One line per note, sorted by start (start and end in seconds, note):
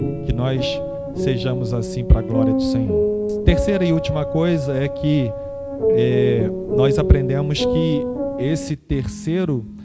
0.00 0.56 C#3
0.56 1.14 C#4
1.15 2.31 F#3
2.31 2.86 C4
2.86 3.44 G#3
3.46 5.79 C#4
5.80 6.08 A3
6.08 6.37 G#3
6.38 6.67 F#3
6.69 6.98 G#3
6.98 7.56 F#3
7.58 8.15 B3
8.15 8.71 C#4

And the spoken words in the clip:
Que nós sejamos assim para a glória do Senhor. Terceira e última coisa é que é, nós aprendemos que esse terceiro,